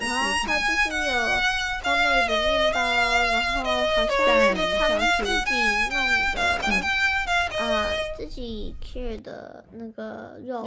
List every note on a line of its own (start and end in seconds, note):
0.00 0.45 A#5
0.47 0.90 G#5
0.90 1.81 F#5
1.83 2.28 F5
2.28 2.73 D#5
2.73 3.64 F5
3.64 4.09 D#5
4.09 4.55 C#5
4.55 4.99 D#5
4.99 5.21 F5
5.25 5.46 F#5
5.46 5.90 G#5
5.90 6.35 G5
6.36 6.58 F5
6.62 6.70 G5
6.70 6.81 G#5
6.81 7.26 G5
7.26 7.49 F5
7.51 8.19 D#5